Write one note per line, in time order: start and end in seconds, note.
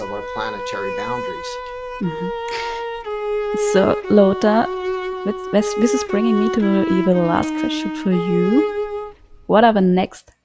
0.00 2.02 B4
2.02 3.04 A#4
3.04 4.04 G#4
4.04 5.56 F#4
5.58 6.09 G#4
6.09 6.60 F#4
6.61 7.11 E4
7.12 8.10 D#4
8.10 9.12 G#4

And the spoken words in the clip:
of our planetary boundaries. Mm-hmm. So, Lothar, this, is bringing me to the last question for you. What are the next